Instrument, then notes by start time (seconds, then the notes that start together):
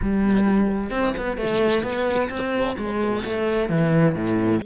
cello
0.01 G3
0.90 C4
1.17 B3
1.37 A3
1.82 B3
2.29 C4
2.77 G#3
3.24 A3
3.69 E3
4.14 A2